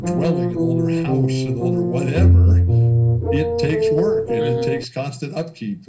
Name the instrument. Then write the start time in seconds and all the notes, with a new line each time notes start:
tuba
0.02 F3
0.54 E3
1.06 C3
1.60 F3
2.14 F2
2.67 A#2
3.24 A#3
3.71 A3
4.27 A#3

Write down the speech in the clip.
dwelling, an older house, an older whatever, it takes work and mm-hmm. it takes constant upkeep.